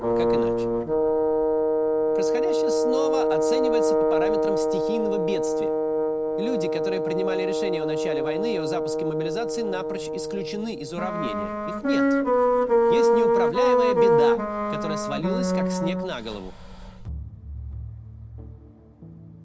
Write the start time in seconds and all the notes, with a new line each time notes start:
0.00 A#2
0.85 D#3
10.96 G#3
11.82 C#4
12.24 B3
12.68 A#3
13.52 B3
13.94 A#3
14.36 G#3
15.22 F#3